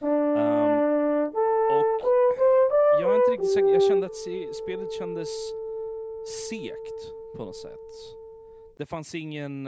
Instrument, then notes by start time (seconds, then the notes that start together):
horn
0.01 D4
1.33 A4
2.03 B4
2.37 C5
2.70 D5
3.03 B4
3.39 G4
4.05 A4